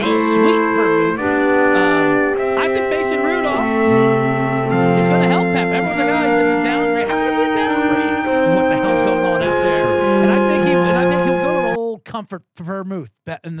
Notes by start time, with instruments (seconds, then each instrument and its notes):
0.00 double bass A3, clarinet E4, horn A4, trumpet C5
1.17 double bass B3, clarinet D4, horn G4, trumpet D5
2.34 double bass C4, clarinet C4, trumpet E5
3.52 double bass A3, horn A4
4.70 double bass F3, trumpet F5
5.87 double bass A#3, clarinet D4, horn A#4
7.05 clarinet D#4, double bass D#4, trumpet G5
7.66 double bass D4
8.24 double bass C4, horn C5
8.84 double bass A#3
9.40 double bass G#3, clarinet F4, trumpet G#5
10.02 double bass G3
10.61 double bass F3